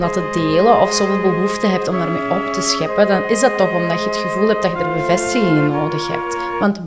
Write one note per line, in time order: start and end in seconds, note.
0.00 1.90 G#3
0.00 4.74 G#4
0.00 1.90 C5
0.00 1.90 D#5
1.90 2.85 C#4
1.90 2.85 C#5
1.90 2.85 E5
2.85 4.76 G#3
2.85 5.71 C5
2.85 4.75 D#5
4.74 5.72 A3
4.74 6.64 F4
4.74 5.70 F5
5.71 6.65 A#3
5.71 6.65 A#4
5.71 6.65 C#5